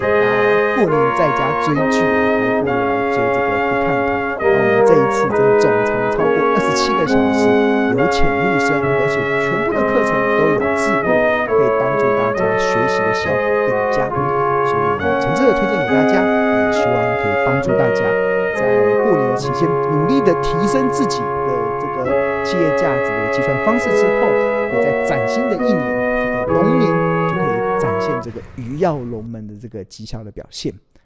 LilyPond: <<
  \new Staff \with { instrumentName = "trumpet" } { \time 4/4 \tempo 4 = 68 dis''4 cis''4 dis''4 f''4~ | f''4 dis''8 cis''8 b'4 cis''4 | fis''4 f''4 e''4 dis''4 | e''8 dis''8 cis''4 dis''2 |
cis''4 fis''2 f''4 | dis''2 cis''2~ | cis''4 e''2.~ | e''4 dis''4 cis''2 | }
  \new Staff \with { instrumentName = "horn" } { \time 4/4 c''4 ais'4 gis'2~ | gis'4 ais'4 gis'4. fis'8 | gis'1~ | gis'4 cis''2 c''4 |
gis'4 cis''4 dis''4. cis''8~ | cis''4 c''4 gis'2~ | gis'4 cis''2 b'4 | cis''4 b'2 ais'4 | }
  \new Staff \with { instrumentName = "trombone" } { \time 4/4 gis'4 f'4 dis'4 cis'4~ | cis'4 ais4 dis'4 cis'4 | gis4 cis'2 c'4 | cis'8 dis'8 e'4 a'4 gis'8 fis'8 |
f'4 cis'4 gis'2 | ais'4 gis'8 fis'8 f'2~ | f'4 gis'2. | fis'2 gis'4 fis'8 e'8 | }
  \new Staff \with { instrumentName = "tuba" } { \time 4/4 gis4 ais4 c'4 cis'4~ | cis'4 g4 gis4 ais4 | c'4 cis'4 cis4 gis4 | cis'8 b8 a8 gis8 fis4 gis4 |
cis4 ais4 c'4 cis'4 | fis4 gis4 cis2~ | cis4 cis'2 gis4 | ais4 b4 e4 fis4 | }
>>